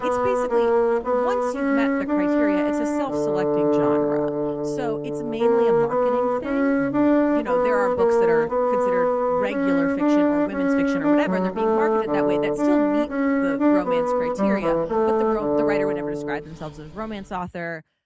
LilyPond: \new Staff \with { instrumentName = "bassoon" } { \time 4/4 \tempo 4 = 117 b4 ais4 b4 cis'4 | d'2 d2~ | d2~ d8 ais4 b8~ | b8 cis'4 d'4 b4 ais8~ |
ais8 b2 cis'4 d'8~ | d'8 cis'4 d'8 fis8 a4 d8~ | d8 d'4 cis'4 d'8 b4 | g8 e8 a4 d2 | }